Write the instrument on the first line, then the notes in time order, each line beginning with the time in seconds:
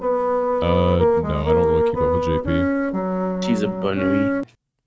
bassoon
0.00 B3
0.98 A#3
1.21 G#3
1.44 A#3
1.93 B3
2.44 C#4
2.92 F#3
3.95 C#4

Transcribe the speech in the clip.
uh, no, I don't really keep up with JP. She's a bunui.